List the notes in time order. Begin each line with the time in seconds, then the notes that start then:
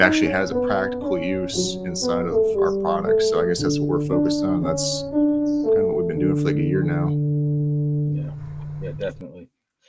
0.00 D#4
0.24 C#4
0.51 B3
1.01 C#4
1.55 F#3
2.01 B3
2.31 A3
2.54 G3
3.04 A3
3.59 D3
4.09 D4
4.62 C#4
5.12 D4
5.63 A3
6.14 D3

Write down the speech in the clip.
actually has a practical use inside of our products so i guess that's what we're focused on that's kind of what we've been doing for like a year now yeah yeah definitely